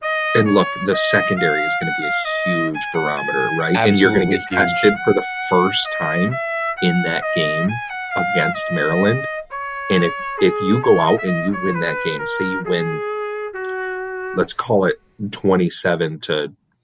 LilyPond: \new Staff \with { instrumentName = "trumpet" } { \time 4/4 \tempo 4 = 133 dis''4 cis''4 dis''4 f''4 | fis''8 f''8 dis''4 gis''8 fis''8 gis''4 | fis''2 f''4 fis''4~ | fis''4 dis''4 e''4 fis''4 |
dis''4 gis''8 fis''8 f''4 dis''4~ | dis''4 cis''2 gis'4 | cis''8 dis''16 e''16 dis''8 cis''8 b'4 ais'4 | gis'2 fis'2 | }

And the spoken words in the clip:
And look, the secondary is going to be a huge barometer, right? and you're going to get huge. tested for the first time in that game against Maryland. And if if you go out and you win that game, say you win, let's call it twenty seven to